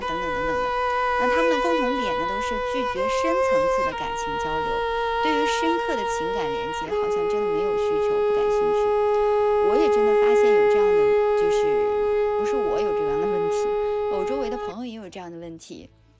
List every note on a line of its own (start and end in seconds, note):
0.00 2.96 B4
2.96 3.91 C5
3.91 6.86 A#4
6.89 14.72 G#4